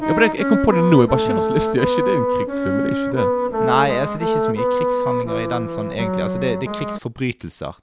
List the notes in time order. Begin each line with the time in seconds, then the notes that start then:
0.00 D#4
0.37 C#4
0.68 B3
1.07 A3
1.76 B3
2.46 C#4
3.15 B3
3.51 A3
3.86 G#3
4.18 A3
4.55 B3
5.25 E3
5.97 F#3
6.64 G#3